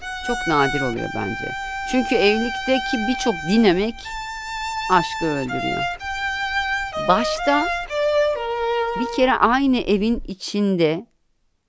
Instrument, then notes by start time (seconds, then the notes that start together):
violin
0.00 F#5
0.96 G5
4.03 A5
5.48 F5
5.99 G5
6.92 D#5
7.37 F5
7.89 D5
8.35 A#4